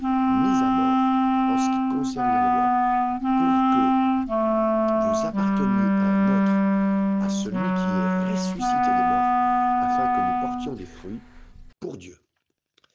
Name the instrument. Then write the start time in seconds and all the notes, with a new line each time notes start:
clarinet
0.00 C4
2.13 B3
3.20 C4
4.27 A3
5.32 G3
7.49 F#3
8.59 B3